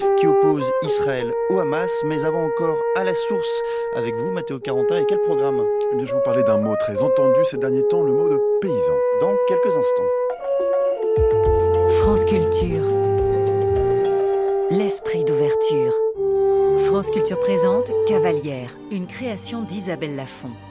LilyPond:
\new Staff \with { instrumentName = "horn" } { \time 4/4 \tempo 4 = 104 g'4 c''8 gis'8 ais'2~ | ais'1 | gis'2~ gis'8 cis''4 dis''8 | c''4 gis'2 b'4~ |
b'2 cis''4 a'4~ | a'2 g'2~ | g'2 a'2 | g'4. a'8 b'4 a'4 | }